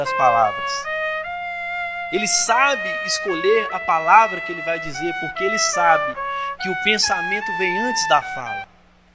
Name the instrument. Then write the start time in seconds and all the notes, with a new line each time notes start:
trumpet
0.04 C5
0.43 C#5
0.83 D#5
1.23 F5
2.47 D#5
3.28 C#5
3.69 E5
4.93 F#5
5.35 E5
5.72 D5
6.15 C#5
6.58 F#5
7.02 G#5
7.40 A5
8.21 F#5
8.45 G5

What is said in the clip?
as palavras. Ele sabe escolher a palavra que ele vai dizer, porque ele sabe que o pensamento vem antes da fala.